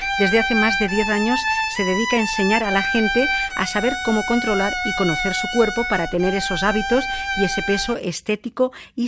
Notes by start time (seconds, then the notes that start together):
0.00 G5
0.87 A5
1.75 B5
2.19 A5
2.63 G5
3.50 F#5
6.19 G5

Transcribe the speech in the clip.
Desde hace más de diez años se dedica a enseñar a la gente a saber cómo controlar y conocer su cuerpo para tener esos hábitos y ese peso estético y